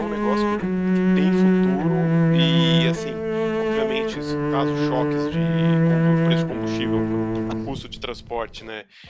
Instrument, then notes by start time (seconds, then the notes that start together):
cello
0.00 G#3
0.61 F#3
1.80 E3
2.94 A3
4.14 D3
5.31 E3
6.50 A2